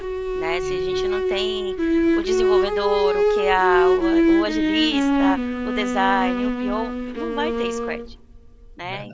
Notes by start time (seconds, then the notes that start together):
0.00 F#4
1.78 E4
2.24 F#4
2.66 G#4
3.58 F#4
4.00 E4
4.47 D#4
4.91 C#4
5.35 B3
7.15 A#3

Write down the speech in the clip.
né? Se a gente não tem o desenvolvedor, o QA, o, o agilista, o design, o PO, não vai ter squad, né? Verdade.